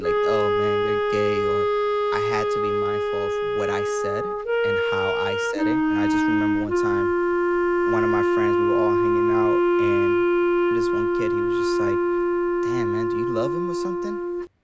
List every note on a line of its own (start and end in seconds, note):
0.00 4.44 G#4
4.45 5.55 A#4
5.55 6.66 D#4
6.67 14.44 F4